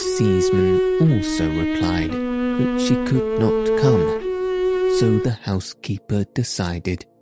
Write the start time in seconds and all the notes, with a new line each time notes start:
0.00 F#4
1.07 D#4
2.09 B3
3.14 A3
4.20 F#4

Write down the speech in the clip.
Sesemann also replied that she could not come, so the housekeeper decided